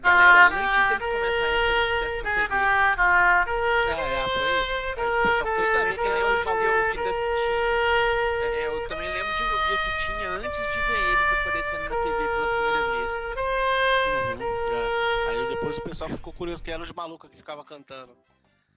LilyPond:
\new Staff \with { instrumentName = "oboe" } { \time 4/4 \tempo 4 = 121 f'4 g'4 ais'2~ | ais'8 gis'8 g'4 f'4 ais'4 | c''2 ais'4 a'4 | ais'4 a'4 ais'2~ |
ais'2 dis''2~ | dis''4 d''2. | ais'2. c''4~ | c''4 ais'2. | }